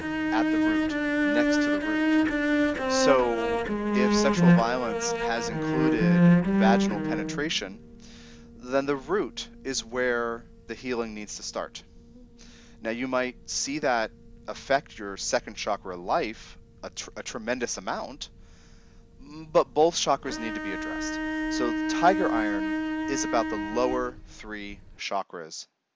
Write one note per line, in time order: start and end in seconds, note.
0.00 0.89 D#4
0.89 1.81 D4
1.81 2.27 D#4
2.29 2.75 D4
2.78 3.19 C4
3.19 3.65 A#3
3.68 4.36 G#3
4.36 4.59 F3
4.59 5.51 A#3
5.51 5.97 D#3
6.00 6.43 F3
6.43 6.89 G3
6.93 7.37 D#3
7.37 20.29 A#3
20.29 23.98 D#4